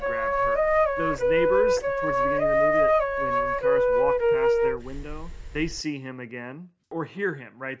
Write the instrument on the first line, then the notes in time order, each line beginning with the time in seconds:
flute
0.00 C#5
0.55 D#5
0.85 C#5
1.18 B4
1.82 C#5
2.39 D#5
2.99 C#5
3.61 B4
4.18 A#4